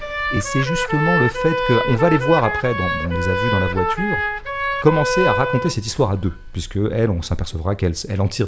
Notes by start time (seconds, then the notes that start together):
0.00 D5
0.44 C#5
0.65 B4
0.88 A4
1.34 B4
1.98 A4
2.19 B4
2.42 G#4
2.63 C#5
3.09 B4
3.75 A4
3.95 G#4
4.45 C#5
4.85 B4